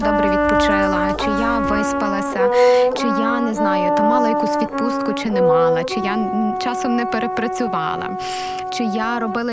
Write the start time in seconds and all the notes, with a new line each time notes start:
0.01 D4
1.20 C#4
2.36 B3
2.96 C#4
3.54 D4
4.70 C#4
5.29 B3
5.88 F#4